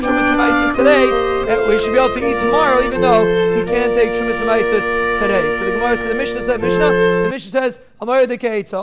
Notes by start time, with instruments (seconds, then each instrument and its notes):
0.00 tuba B3, clarinet D4, viola D5, oboe G5
0.37 oboe F5
0.73 tuba C4, clarinet G4, viola C5, oboe D#5
1.10 tuba A#3
1.44 tuba A3, clarinet F4, oboe F5
1.82 oboe D#5
2.20 tuba A#3, viola A#4, oboe D5
2.93 tuba F3, viola A4, oboe C5
3.65 tuba A#3, viola A#4, oboe D5
6.58 tuba F3, viola A4, oboe C5